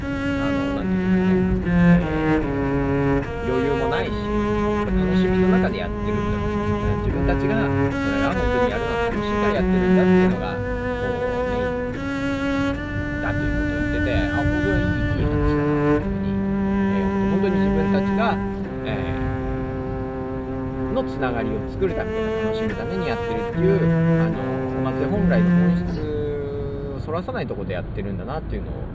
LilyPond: \new Staff \with { instrumentName = "cello" } { \time 4/4 \tempo 4 = 74 cis'4 fis4 f8 dis8 cis4 | ais4 gis4 fis4 gis4~ | gis8. cis4 cis'8 b8 ais8 gis8 fis16~ | fis8. b2 cis'4 d'16~ |
d'2~ d'8. d4 g16~ | g2. c4~ | c2. a4 | ais4 e4 c4 f4 | }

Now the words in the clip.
あの何て言うんですかねえー、余裕もないし楽しみの中でやってるんだ自分たちがそれが本当にやるのは楽しいからやってるんだっていうのがこうメインだということを言っててあ本当はいいいい話だなという、えー、本当に自分たちが、えー、のつながりを作るためとか楽しむためにやってるっていうあのお祭り本来の本質をそらさないとこでやってるんだなっていうのを